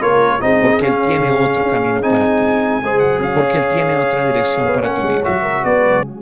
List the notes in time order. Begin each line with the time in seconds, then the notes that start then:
0.00 A#3 F4 A#4 C#5
0.40 C4 D#4 G#4 D#5
0.79 C#4 F5
1.19 C#3
1.63 C#4
2.01 C4 D#4 G#5
2.82 G#3 G#4 C5
2.99 F#5
3.19 C#4 C#5 F5
4.65 B3
4.81 A#3 C#4 F#5
5.02 G#3
5.23 F#3 F#4 E5
5.42 A#4
5.64 B3 B4 D5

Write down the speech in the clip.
Porque Él tiene otro camino para ti. Porque Él tiene otra dirección para tu vida.